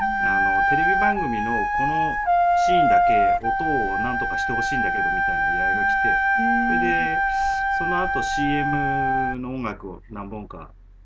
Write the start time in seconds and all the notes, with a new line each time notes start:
0.00 G5
1.14 G#5
2.25 F5
3.42 G5